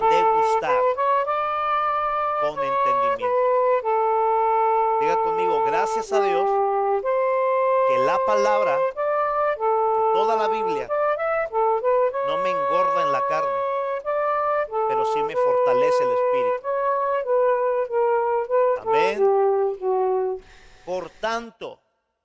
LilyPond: \new Staff \with { instrumentName = "saxophone" } { \time 4/4 \tempo 4 = 94 a'4 b'8 cis''8 d''2 | cis''4 b'4 a'2~ | a'4. g'4. c''4~ | c''2 d''4 a'4~ |
a'4 d''8 e''8 a'8 b'8 cis''4~ | cis''2 d''4 a'4 | b'2 cis''4 b'4 | ais'4 b'8 a'8 g'4 fis'4 | }